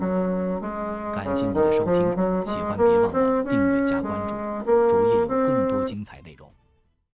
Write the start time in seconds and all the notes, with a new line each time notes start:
0.00 F#3
0.61 G#3
1.23 C#3
1.53 D#3
1.85 F3
2.15 F#3
2.45 G#3
2.76 A#3
3.12 C4
3.44 C#4
4.02 G#3
4.65 A#3
5.27 C4